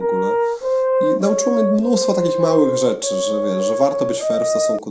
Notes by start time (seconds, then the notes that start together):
0.00 A#4
0.61 C5
1.20 C#5
1.81 C5
3.00 C#5
4.20 D#5